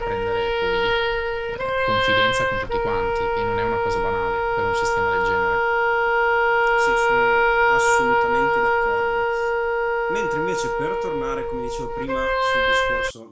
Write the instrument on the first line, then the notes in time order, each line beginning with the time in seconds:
oboe
0.00 A#4
1.58 C5
2.69 A#4
12.07 C5